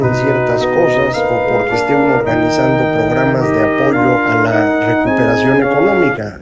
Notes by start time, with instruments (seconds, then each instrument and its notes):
0.00 tuba B2, trombone D#4, horn F#4, trumpet B4
0.59 tuba B3, trumpet D#5
1.12 tuba A#3, horn B4, trumpet F5
1.43 tuba G#3
1.68 tuba A#3, trombone D4, horn A#4
2.23 tuba D#3, trombone D#4, trumpet G5
3.38 tuba D#4, trombone G4, trumpet D#5
3.92 tuba D4, trombone F4, trumpet F5
4.49 tuba D#4, trombone D#4, trumpet F#5
5.04 tuba C4, horn G#4, trumpet G#5
5.61 trombone C#4, tuba C#4, trumpet F5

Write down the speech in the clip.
en ciertas cosas o porque esté uno organizando programas de apoyo a la recuperación económica.